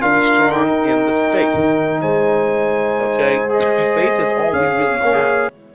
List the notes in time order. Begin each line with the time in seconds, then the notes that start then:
0.00 D4 F4 A#4 F5
0.50 D#4 G5
1.54 D#3
2.01 G#3 C5 G#5
3.49 G#4 D#5
4.52 C#4 C#5 F5
5.02 A#3 C#4
5.13 G#4